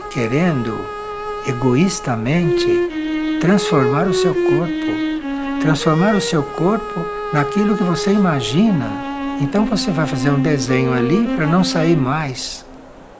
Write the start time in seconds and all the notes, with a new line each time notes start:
0.00 G#4
2.32 F4
2.89 D#4
3.48 G#4
4.04 F#4
4.33 F4
4.62 D#4
5.21 C#4
5.79 A#4
6.36 G#4
8.65 C#4
9.53 C4
10.67 A#3
11.24 C4
11.41 C#4
11.55 C4